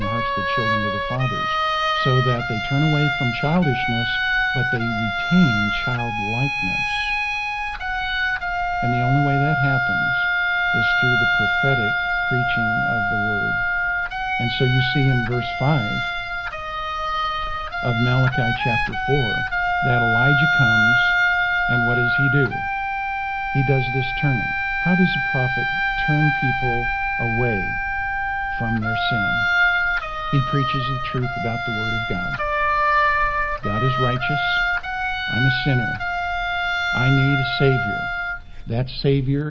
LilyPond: \new Staff \with { instrumentName = "oboe" } { \time 4/4 \tempo 4 = 50 cis''4 dis''4 f''4 fis''4 | f''4 gis''4. fis''8 f''4~ | f''2.~ f''8. fis''16~ | fis''8. f''4 dis''4 f''8 fis''16 gis''16 fis''16~ |
fis''16 f''2~ f''8 g''4~ g''16~ | g''1 | f''4 dis''4 f''4 d''4 | dis''8 f''8 fis''4 f''2 | }